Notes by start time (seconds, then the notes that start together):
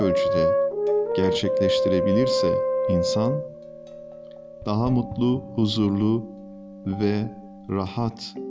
0.00 C#5
0.71 G#4
1.05 A#4
1.43 C5
3.53 C#5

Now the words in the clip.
ölçüde gerçekleştirebilirse insan daha mutlu, huzurlu ve rahat